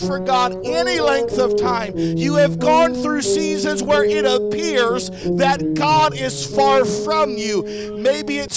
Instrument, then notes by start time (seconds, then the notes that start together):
tuba
0.00 F#3
0.64 B3
0.98 A#3
1.31 G#3
1.62 F#3
1.94 E3
2.59 B3
3.23 G3
3.91 G#3
4.87 F#3
5.23 F3
5.55 D#3
5.88 C#3
6.51 G#3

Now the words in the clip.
for God any length of time, you have gone through seasons where it appears that God is far from you. Maybe it's